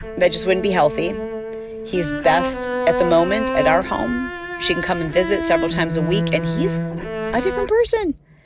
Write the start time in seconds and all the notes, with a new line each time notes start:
0.01 A3
1.93 D4
2.23 C4
2.52 B3
3.17 C4
3.82 F4
5.11 E4
5.70 E3
7.03 A3
7.35 B3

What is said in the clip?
that just wouldn't be healthy. He's best at the moment at our home. She can come and visit several times a week, and he's a different person.